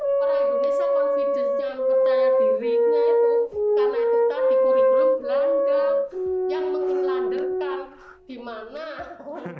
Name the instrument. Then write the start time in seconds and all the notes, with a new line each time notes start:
horn
0.00 C#5
1.75 C5
2.61 A#4
3.51 G#4
3.92 A#4
4.33 C5
5.21 C#5
6.12 F#4